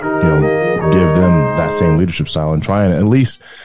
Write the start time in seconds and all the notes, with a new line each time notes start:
0.00 D#3 D#4 G4 A#4
0.38 A#3 D#5
0.60 F3 G#4
0.80 G3 D#4 A#4 C#5
1.21 G#3 G#4 C5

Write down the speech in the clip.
you know give them that same leadership style and try and at least